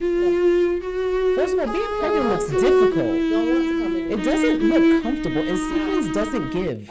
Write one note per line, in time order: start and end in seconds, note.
0.00 0.81 F4
0.81 1.64 F#4
1.66 2.49 G#4
2.52 2.91 F#4
2.91 4.16 E4
4.17 4.59 D#4
4.59 5.01 E4
5.01 6.68 D#4